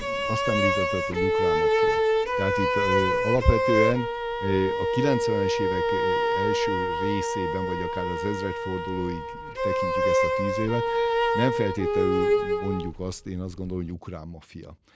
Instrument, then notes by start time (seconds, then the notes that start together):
violin
0.00 C#5
1.14 A4
2.25 B4
3.40 C5
3.94 A#4
9.55 C5
10.66 A#4
11.77 G#4